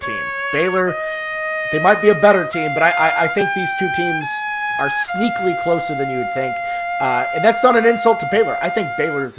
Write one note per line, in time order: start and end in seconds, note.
0.01 0.85 C#5
0.86 2.52 D#5
2.52 3.36 F5
3.37 4.20 G5
4.20 5.05 G#5
5.07 9.30 F5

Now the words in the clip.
team. Baylor, they might be a better team, but I, I, I think these two teams are sneakily closer than you would think. Uh, and that's not an insult to Baylor. I think Baylor is